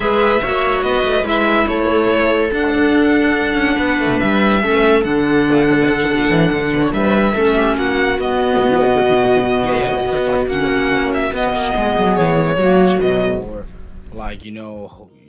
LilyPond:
<<
  \new Staff \with { instrumentName = "violin" } { \time 4/4 \tempo 4 = 143 e''2 dis''4 e''4 | cis''2 fis''2~ | fis''2 e''2 | fis''1~ |
fis''8 e''2 fis''4 dis''8~ | dis''1~ | dis''4 fis''4. e''8 dis''4~ | dis''4 cis''2 dis''4 | }
  \new Staff \with { instrumentName = "viola" } { \time 4/4 b'4 cis''4 b'2 | a'1~ | a'4 b'2 a'4~ | a'1 |
b'16 cis''16 b'4 a'8 g'8 fis'4.~ | fis'1~ | fis'1 | gis'2 fis'2 | }
  \new Staff \with { instrumentName = "clarinet" } { \time 4/4 gis'4 fis'2 e'4~ | e'2 d'2~ | d'2. cis'4 | d'1~ |
d'4. cis'2 b8~ | b1~ | b4 cis'2 b4~ | b2 ais4 fis4 | }
  \new Staff \with { instrumentName = "cello" } { \time 4/4 gis4 ais4 b8 a8 gis4 | a2 d'2~ | d'8 cis'8 b8 a8 g4 a4 | d2. e8 d8~ |
d8 g4 a4 ais4 b8~ | b4. b,2~ b,8 | b4 ais2 b8 ais8 | gis8 fis8 e4 fis4 b,4 | }
>>